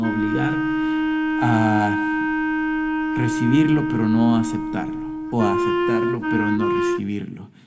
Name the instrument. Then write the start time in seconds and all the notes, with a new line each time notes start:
clarinet
0.00 D#4
5.36 F4
6.19 D#4
6.57 F4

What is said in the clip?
a obligar a recibirlo pero no aceptarlo, o a aceptarlo pero no recibirlo.